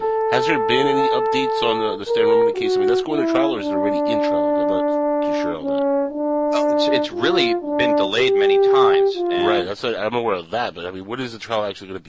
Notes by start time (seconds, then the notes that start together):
0.00 A4
2.06 A#4
2.54 F#4
3.05 E4
3.55 D4
5.58 C#4
6.09 D4
7.11 F4
7.61 D4
8.15 G4
9.14 F4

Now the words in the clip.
has there been any updates on the, the Stan Romanek case? I mean, that's going to trial, or is it already in trial? I'm not too sure on that. Well, it's it's really been delayed many times. And right. That's I'm aware of that, but I mean, when is the trial actually going to